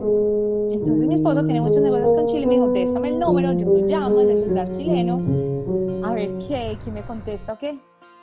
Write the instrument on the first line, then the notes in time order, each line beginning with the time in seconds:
tuba
0.00 G#3
0.81 D#3
1.63 G#3
2.02 A#3
2.43 B3
3.25 F3
3.65 G3
4.05 G#3
4.47 F#3
4.85 F3
5.26 C#3
5.67 F#3